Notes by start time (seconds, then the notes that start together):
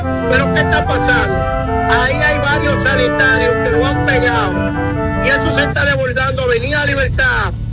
0.00 C4 G4 E5
0.20 A#3
0.42 A3 A4
0.63 F5
0.83 B3 D4 G4 G5
1.25 C4 E5
1.65 A3 A4 F5
2.05 G#3 B3 B4 E5
2.26 D5
2.46 A3 E4 A4 C#5
2.66 G3
2.86 F#3 D4 D5
3.11 D3
3.28 A3 E5
3.48 C#4
3.69 D3 D4 F#5
3.91 E3
4.10 F#3
4.31 D3 B4
4.40 C#5
4.49 G3 B4 E5
4.72 E3 G4 F#5
4.82 G5
4.93 A3 A4 E5
5.13 G3
5.32 A3 C#4
5.53 G4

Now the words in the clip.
Pero ¿qué está pasando? Ahí hay varios sanitarios que lo han pegado y eso se está desbordando Avenida Libertad